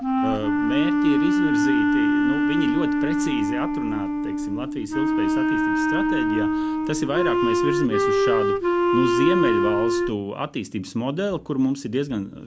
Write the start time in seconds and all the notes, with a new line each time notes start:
0.00 C4
0.40 D4
4.88 D#4
7.11 F4
7.89 G4
8.60 F4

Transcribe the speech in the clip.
Mērķi ir izvirzīti, nu, viņi ļoti precīzi atrunāti teiksim, Latvijas ilgspējas attīstības stratēģijā. Tas ir vairāk mēs virzamies uz šādu nu, ziemeļvalstu attīstības modeli, kur mums ir diezgan,